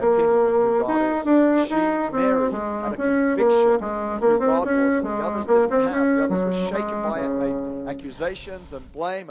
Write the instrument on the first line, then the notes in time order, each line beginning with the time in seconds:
bassoon
0.00 A#3
0.87 D#4
1.25 D4
1.70 D#4
2.12 C4
2.51 G#3
2.97 C#4
3.37 A#3
3.80 G#3
4.20 A#3
4.39 C4
4.64 C#4
5.03 G#3
5.47 A#3
5.70 C4
5.90 C#4
6.29 F#3
6.72 G#3
7.13 C#3